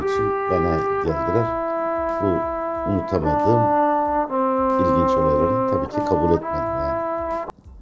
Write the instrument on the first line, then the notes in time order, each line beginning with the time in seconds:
trombone
0.00 G4
1.07 E4
3.23 D4
4.28 C4
5.89 D4
6.40 E4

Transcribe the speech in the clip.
için bana geldiler. Bu unutamadığım ilginç olayların tabii ki kabul etmedim yani.